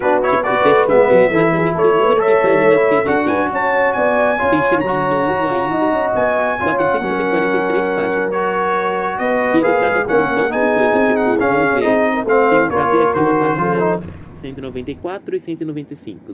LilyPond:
<<
  \new Staff \with { instrumentName = "trumpet" } { \time 4/4 \tempo 4 = 137 b'8 cis''8 d''4 e''2 | cis''4 e''2 fis''8 gis''8 | a''4 gis''2 ais''4~ | ais''2 gis''4. fis''8~ |
fis''2. cis''4~ | cis''4 dis''4 f''4 fis''4 | gis''4. fis''8 f''4 dis''4 | f''4 cis''4 c''2 | }
  \new Staff \with { instrumentName = "horn" } { \time 4/4 fis'4 b'2 a'8 gis'8 | a'8 b'8 cis''2 a'8 b'8 | cis''4 d''4 cis''2~ | cis''4 dis''2 cis''4 |
ais'1~ | ais'4 b'2 ais'4 | gis'2.~ gis'8. ais'16 | c''4 ais'2 a'4 | }
  \new Staff \with { instrumentName = "trombone" } { \time 4/4 d'8 e'8 fis'4 b4 e'4~ | e'4 a'4~ a'16 e'8. fis'4~ | fis'2 f'4 fis'4~ | fis'2. f'4 |
cis'2. fis'4~ | fis'2 gis'4 cis'4 | dis'2 cis'4 dis'4 | c'4 f'4 fis'4 f'8 dis'8 | }
  \new Staff \with { instrumentName = "tuba" } { \time 4/4 b4. a8 gis8 fis8 e4 | a4. g8 a4 d'4 | cis'4 b4 cis'4 fis4 | fis'8 f'8 dis'8 cis'8 b4 cis'4 |
fis1~ | fis4 b4 ais8 gis8 ais4 | b4 c'4 cis'4 c'4 | a4 ais4 dis4 f4 | }
>>